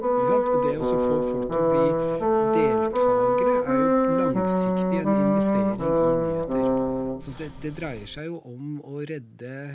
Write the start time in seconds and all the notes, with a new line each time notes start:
0.00 B3
0.78 B2
1.48 E3
2.19 A3
2.92 B3
3.65 C4
4.33 F#3
5.03 G3
5.78 E3
6.46 C3